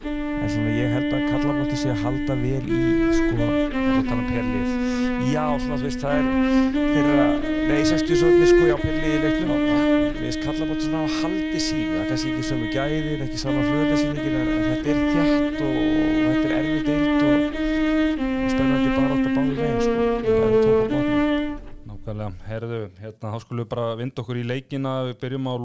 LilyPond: \new Staff \with { instrumentName = "viola" } { \time 4/4 \tempo 4 = 89 d'1 | e'4 d'8 c'8 b2~ | b4 c'4 d'4 dis'4 | f'4 dis'4 d'4 dis'4~ |
dis'1 | d'4 dis'4 d'4 dis'4~ | dis'4 d'4 dis'4 c'4~ | c'4 ais4 a4 d'4 | }